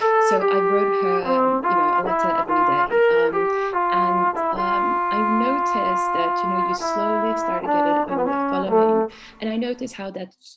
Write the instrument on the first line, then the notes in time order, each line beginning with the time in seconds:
trombone
0.00 A4
0.40 G4
1.24 C4
1.63 F4
2.06 E4
2.48 F4
2.89 A#4
3.32 G4
3.73 F4
4.35 E4
4.57 F4
6.80 E4
7.66 D4
8.08 C#4
8.16 B3
8.25 C#4
8.67 A3